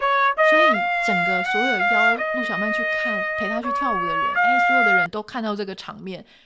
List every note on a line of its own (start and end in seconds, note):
0.00 0.35 C#5
0.37 0.73 D#5
0.73 1.45 F5
1.45 1.79 F#5
1.79 2.16 F5
2.17 3.62 D#5
3.63 4.35 C#5
4.35 5.06 F5